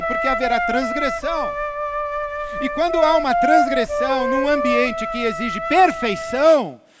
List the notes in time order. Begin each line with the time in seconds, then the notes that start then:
0.00 E5
0.40 F5
0.80 E5
1.21 D5
2.85 E5
3.28 F5
3.65 E5
3.88 D5
4.07 C5
4.45 D5
4.84 E5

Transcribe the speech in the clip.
Porque haverá transgressão. E quando há uma transgressão num ambiente que exige perfeição,